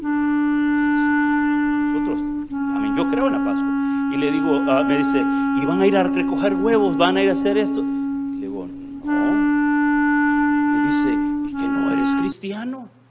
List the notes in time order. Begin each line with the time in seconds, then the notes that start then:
0.00 D4
2.47 C#4
9.04 D4
11.50 C#4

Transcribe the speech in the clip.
Me dice, sí, nosotros, a mí yo creo en la Pascua. Y le digo, ah, me dice, ¿y van a ir a recoger huevos? ¿Van a ir a hacer esto? Y le digo, no. Me dice, ¿y que no eres cristiano?